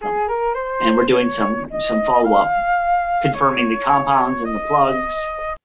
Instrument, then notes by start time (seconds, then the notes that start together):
flute
0.01 G#4
0.28 A#4
0.54 C5
1.11 C#5
1.70 D#5
2.23 F5
3.33 C#5
4.44 D#5